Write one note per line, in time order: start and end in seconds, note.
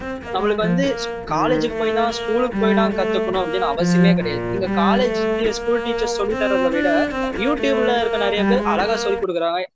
0.00 0.21 C4
0.22 0.38 A#3
0.38 0.59 G#3
0.62 0.83 F3
0.86 1.28 A#3
1.29 1.68 D#3
1.68 2.09 A3
2.09 2.51 A#3
2.53 2.91 G3
2.91 3.33 A3
3.36 3.78 A#3
3.79 4.20 F3
4.20 4.62 A#2
4.66 5.02 G3
5.02 5.44 A3
5.47 6.31 A#3
6.31 6.72 C4
6.72 7.11 D4
7.11 7.32 C4
7.36 7.57 A#3
7.58 7.95 A3
7.95 8.37 A#3
8.37 8.58 G3
8.58 8.79 G#3
8.80 9.22 A#3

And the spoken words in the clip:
நம்மளுக்கு வந்து காலேஜுக்கு போய் தான் ஸ்கூலுக்கு போய் தான் கத்துக்கணும் அப்படின்னு அவசியமே கிடையாது. நீங்க காலேஜ் ஸ்கூல் டீச்சர்ஸ் சொல்லி தரதை விட யூடியூப்ல இருக்க நிறைய பேர் அழகா சொல்லி கொடுக்குறாங்க.